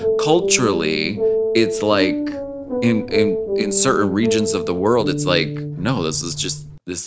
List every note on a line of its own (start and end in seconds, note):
0.00 0.38 A3
0.38 1.15 G3
1.17 1.92 A3
1.92 2.30 D4
2.30 2.68 C#4
2.69 3.08 B3
3.11 3.47 A3
3.47 4.21 G3
4.21 4.98 A3
4.98 5.75 D3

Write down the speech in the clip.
culturally, it's like in in in certain regions of the world, it's like, no, this is just this